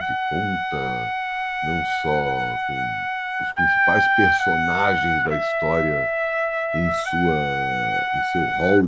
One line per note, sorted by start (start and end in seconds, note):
0.00 3.53 F#5
3.56 4.39 G5
4.39 5.27 F#5
5.29 7.05 E5
7.05 8.82 F#5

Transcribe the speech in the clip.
que conta não só com os principais personagens da história em sua em seu hall